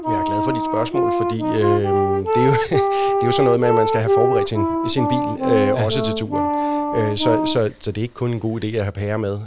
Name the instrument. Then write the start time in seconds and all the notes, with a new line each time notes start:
saxophone
0.00 D#4
0.90 F4
1.36 D#4
1.59 F4
1.80 G4
2.22 A4
2.68 G4
3.59 A4
4.02 G4
4.50 E4
4.93 D4
5.36 C4
5.83 A3
6.27 D4
7.16 D#4